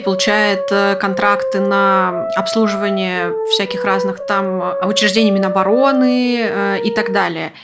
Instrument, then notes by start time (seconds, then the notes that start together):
horn
0.00 C#5
1.04 C5
2.07 E5
3.13 A4
3.63 B4
4.17 C#5
5.16 D5
6.22 A#4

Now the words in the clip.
получает э, контракты на обслуживание всяких разных там учреждений Минобороны э, и так далее.